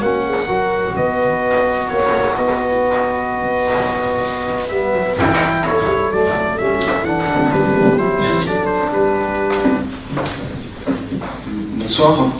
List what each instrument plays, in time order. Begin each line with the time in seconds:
0.00 tuba A#3, trombone C#4, horn F#4, trumpet F#5
0.25 horn G#4
0.46 tuba F#3, trombone F#4, horn A#4
0.96 tuba B3, horn B4, trumpet D#5
1.88 tuba A#3, trumpet C#5, horn C#5
2.36 tuba B3, horn B4, trumpet D#5
4.68 tuba G3, trombone B3, trumpet E5
4.93 tuba F#3
5.18 tuba E3, trombone E4, trumpet G5
5.64 tuba A3, horn A4, trumpet C#5
5.87 tuba G3
6.11 tuba F#3, trombone A3, trumpet D5
6.58 tuba G3, trombone C#4, trumpet E5
6.78 tuba F#3
7.03 tuba E3, trombone D4, trumpet F#5
7.26 tuba D3
7.51 tuba G3, horn G4, trumpet B4
7.98 tuba F#3, trombone E4, trumpet C5
8.25 tuba E3
8.44 tuba F#3, trombone D4, horn A4, trumpet D5
8.66 trumpet C5
8.90 tuba G3, horn G4, trumpet B4